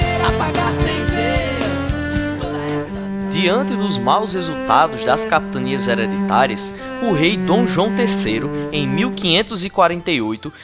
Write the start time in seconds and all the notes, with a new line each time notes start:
0.00 A3
0.43 D3
0.92 D4
1.42 C#4
1.90 D4
2.38 D3
2.87 G3
4.33 C4
4.83 A3
5.32 G3
6.78 C4
7.28 F#3
7.76 G3
8.26 D3
8.73 G3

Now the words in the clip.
Diante dos maus resultados das capitanias hereditárias, o rei Dom João III, em 1548,